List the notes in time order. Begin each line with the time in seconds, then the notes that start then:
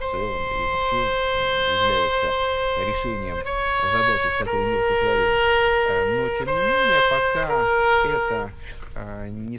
0.00 C5
3.45 C#5
4.45 A#4
6.46 C5
7.48 A#4